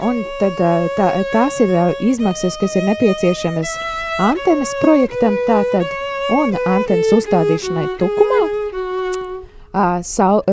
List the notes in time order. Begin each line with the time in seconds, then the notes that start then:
0.00 C#5
2.19 D#5
3.62 E5
4.36 C#5
5.10 B4
5.79 C#5
6.52 B4
6.87 A4
7.26 G#4
7.62 F#4
8.00 G#4
8.72 F#4